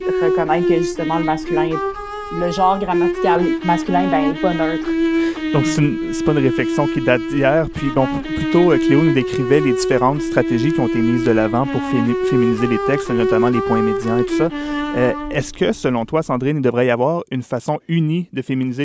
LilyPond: \new Staff \with { instrumentName = "viola" } { \time 4/4 \tempo 4 = 124 fis'4 f'4 dis'4 f'8 g'8 | gis'2 f'8 fis'8 e'8 dis'8 | cis'4 dis'4 e'4 dis'4 | e'1 |
dis'8 cis'8 dis'4 e'4 fis'4~ | fis'4 e'2. | cis'4 fis'4 g'4 fis'4 | g'4 fis'8 e'8 d'2 | }